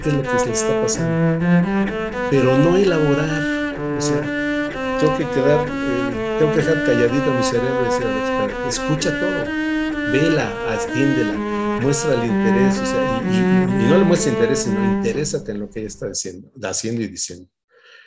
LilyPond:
\new Staff \with { instrumentName = "cello" } { \time 4/4 \tempo 4 = 127 c'8 b8 a4 e4 f8 g8 | a8 b8 c'4 cis'4 d'4 | d4 d'4 c'4 b4 | cis'4 a4 d'4 c'4 |
b4 c'4 b8 c'8 d'4 | dis'4 d'4 ais4 dis'4 | gis4 ais4 g4 c'4 | fis4 g4 a4 g4 | }